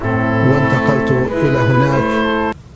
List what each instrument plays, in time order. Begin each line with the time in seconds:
0.00 double bass A2, saxophone C4, flute E4, oboe A4
0.63 double bass A3
1.26 double bass G#3, saxophone E4, flute B4, oboe B4
1.91 double bass A3, oboe C5
2.23 flute A4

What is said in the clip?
وانتقلت إلى هناك